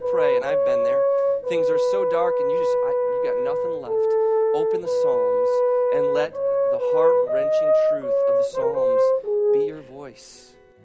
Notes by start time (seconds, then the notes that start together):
0.00 B4
0.42 C#5
1.43 B4
3.86 A4
4.83 B4
6.32 C#5
6.78 B4
7.26 D#5
8.00 C#5
8.53 C5
8.62 A#4
8.74 C5
9.23 G#4